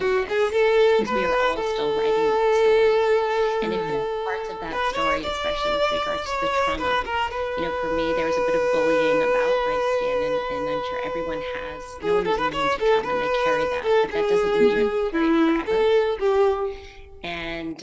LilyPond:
\new Staff \with { instrumentName = "violin" } { \time 4/4 \tempo 4 = 115 fis'8 gis'8 a'4 b'4 a'4~ | a'1~ | a'4 b'8 cis''8 d''2 | cis''4 b'8 ais'8 b'2~ |
b'1~ | b'2. gis'8 a'16 b'16 | cis''8 a'8 b'4. a'8 gis'4~ | gis'4 e'4 a'4 g'4 | }